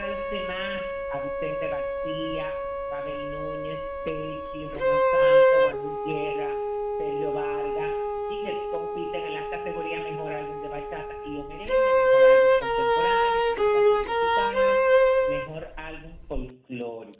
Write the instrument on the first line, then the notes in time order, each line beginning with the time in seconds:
violin
0.00 C#5
4.79 C5
5.71 G#4
11.68 C5
12.61 A#4
13.58 G#4
14.07 A#4
14.53 C5